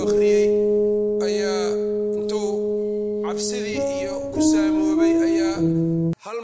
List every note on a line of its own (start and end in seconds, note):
0.00 3.74 G#3
3.74 4.34 C#4
4.35 4.95 D#4
4.95 5.55 E4
5.55 6.13 E3